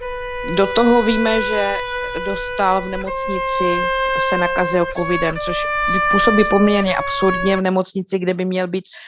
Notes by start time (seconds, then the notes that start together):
0.00 B4
3.06 C5
4.95 C#5
5.34 D5
6.86 C#5